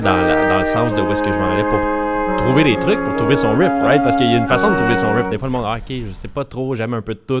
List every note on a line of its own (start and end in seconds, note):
0.00 0.89 D#3
0.00 2.69 D#4
0.00 0.91 G4
0.00 0.90 D#5
0.89 2.23 G#3
0.89 4.46 G#4
0.89 2.68 C5
2.26 2.69 F#3
2.68 3.12 F3
2.68 5.40 C#4
2.68 3.57 C#5
3.12 3.57 D#3
3.59 4.48 C#3
3.59 4.49 F5
4.46 5.38 F#3
4.46 5.35 F#4
4.46 5.38 A#4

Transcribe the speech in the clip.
dans, la- dans le sens de où est-ce que je m'en allais pour trouver des trucs, pour trouver son riff, right? Parce qu'il y a une façon de trouver son riff. Des fois, le monde, ah, ok, je sais pas trop, j'aime un peu de tout.